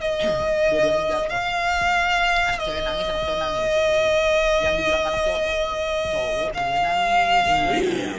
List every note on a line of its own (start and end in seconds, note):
0.00 1.29 D#5
1.29 2.59 F5
2.59 6.50 D#5
6.54 7.82 F5